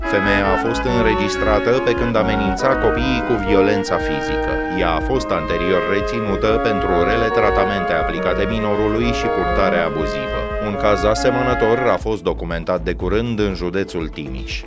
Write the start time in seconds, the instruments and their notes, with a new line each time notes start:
0.00 bassoon C#4, clarinet E4, oboe G#4, flute E5
0.21 bassoon B3, clarinet D4
0.42 bassoon A3, clarinet C#4, oboe A4, flute F#5
0.61 bassoon G#3, oboe B4, flute G#5
0.85 bassoon F#3, clarinet F#4, oboe C#5, flute A5
1.26 bassoon C#4, flute G#5
1.72 bassoon C#3, clarinet F4
1.96 oboe B4
2.13 bassoon F#3, clarinet C#4, oboe A#4, flute F#5
2.57 bassoon B3, clarinet D#4, oboe F#4, flute D#5
2.80 bassoon A#3
2.97 bassoon G#3, oboe B4, flute F5
3.39 bassoon A#3, oboe A#4
3.45 clarinet D4
3.85 bassoon D#3, clarinet D#4, flute G5
5.13 bassoon G#3, oboe C5, flute D#5
5.55 clarinet G#4
6.41 bassoon C#4, oboe C#5, flute F5
6.87 bassoon C4
7.26 bassoon A#3, clarinet F#4, flute F#5
7.69 bassoon G#3, clarinet G#4, flute F5
8.13 bassoon F#3, clarinet A#4, flute D#5
8.55 bassoon G#3, clarinet G#4, oboe C5
8.99 bassoon C#3, oboe C#5, flute F5
9.21 bassoon D#3
9.44 bassoon F3
9.63 bassoon G3
9.83 bassoon G#3, oboe C5, flute D#5
10.69 bassoon C#3, oboe C#5, flute F5
11.14 bassoon C#4, clarinet C#4, oboe G#4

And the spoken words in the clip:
Femeia a fost înregistrată pe când amenința copiii cu violența fizică. Ea a fost anterior reținută pentru rele tratamente aplicate minorului și purtare abuzivă. Un caz asemănător a fost documentat de curând în județul Timiș.